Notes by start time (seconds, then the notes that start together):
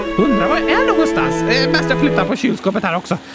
0.00 A3 E4 C#5
0.61 A4
1.17 E3 B4
1.77 G#4
2.02 D4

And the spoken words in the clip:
Undrar var jag är någonstans? Eh, bäst jag flyttar på kylskåpet här också.